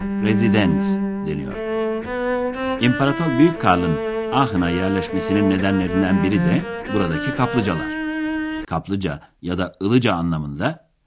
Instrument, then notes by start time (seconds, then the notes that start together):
cello
0.00 G3
1.53 A3
2.05 B3
2.54 C4
2.80 D4
3.04 E4
3.55 A3
4.60 A#3
5.08 A3
5.60 A#3
5.87 A3
6.06 G3
6.34 F3
6.60 A#3
6.86 C4
7.11 D4
7.37 A#3
7.62 D#4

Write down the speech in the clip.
Residenz deniyor. İmparator Büyük Karl'ın Aachen'a yerleşmesinin nedenlerinden biri de buradaki kaplıcalar. Kaplıca ya da ılıca anlamında